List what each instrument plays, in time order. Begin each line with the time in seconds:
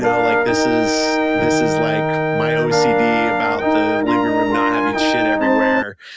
0.00 tuba A#3, trombone D4, horn A#4, trumpet F5
0.45 trombone D#4, tuba D#4, trumpet G5
1.39 tuba D#3
2.69 tuba A#3, trombone D4, trumpet F5
3.58 trombone D#4, tuba D#4, trumpet G5
4.02 tuba D4, trombone F4, trumpet A#5
4.26 trombone D#4
4.51 trombone F4
4.72 trumpet G#5
4.93 trombone D#4, tuba D#4, trumpet G5
5.39 tuba C4, horn C5, trumpet A5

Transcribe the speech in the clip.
know, like this is this is like my OCD about the living room not having shit everywhere